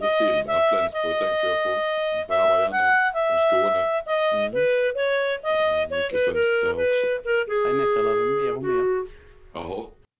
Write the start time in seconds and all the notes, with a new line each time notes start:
0.00 D#5
0.46 E5
0.92 D#5
2.28 E5
2.71 F#5
3.13 E5
4.06 D#5
4.52 B4
4.95 C#5
5.43 D#5
5.90 C#5
6.11 B4
6.33 A#4
6.75 B4
7.24 A#4
7.47 G#4
8.60 F#4